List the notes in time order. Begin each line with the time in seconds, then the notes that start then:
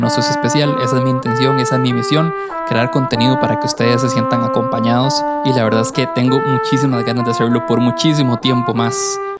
0.01 D4
0.62 C4
1.25 A4
1.89 G4
2.50 E4
3.14 D4
3.78 C4
5.01 D4
5.62 C4
5.92 E4
6.26 A4
6.91 G4
7.18 F4
7.48 E4
8.42 F4
8.75 G4